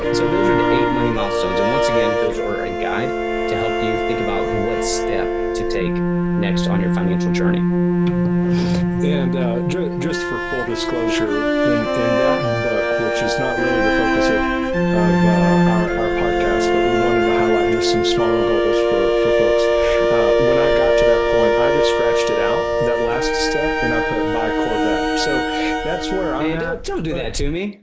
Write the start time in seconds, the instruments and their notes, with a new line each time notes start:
0.00 cello A#2, viola D4, violin F4 A#4
1.15 cello A#3, viola F4, violin A#4 D5
2.32 cello A3, violin C5 F5
5.79 cello F3, violin A5
10.10 cello F4
10.69 cello E4
11.26 cello D4, violin D5
11.84 cello C4
12.41 cello A#3, violin G5
13.56 cello C4, viola E4, violin C5
14.73 cello F3, viola F4, violin A5
15.87 cello A3, violin F5
18.17 cello A#3, violin A#4 D5
23.09 cello D#4, viola D#4, violin G5
24.25 violin F#5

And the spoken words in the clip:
So those are the eight money milestones. And once again, those are a guide to help you think about what step to take next on your financial journey. And uh, ju- just for full disclosure, in in that book, which is not really the focus of of uh, our, our podcast, but we wanted to highlight just some small goals for, for folks. Uh, when I got to that point, I just scratched it out, that last step, and I put buy Corvette. So that's where Man, I'm don't, at. don't do but, that to me.